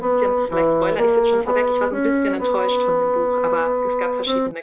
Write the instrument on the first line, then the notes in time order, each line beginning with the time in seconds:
bassoon
0.00 B3
0.50 E3
0.96 A#3
1.45 B3
1.91 C#4
2.39 B3
4.25 C4